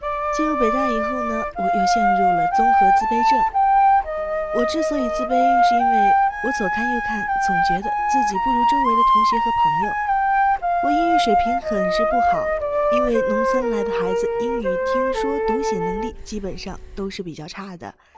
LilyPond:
\new Staff \with { instrumentName = "flute" } { \time 4/4 \tempo 4 = 119 d''2. f''4~ | f''4 g''4 a''4 g''4 | dis''2~ dis''8 f''4 g''8~ | g''8 gis''2 g''4 gis''8~ |
gis''8 ais''4 c'''4 ais''4 gis''8 | g''4 f''2 dis''4 | f''8 dis''8 d''4 c''4 ais'4~ | ais'4 c''4 a'2 | }